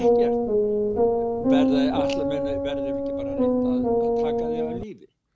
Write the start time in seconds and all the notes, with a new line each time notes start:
0.00 A#3
0.47 G#3
0.95 A#3
1.43 C4
1.94 C#4
3.37 B3
3.83 A#3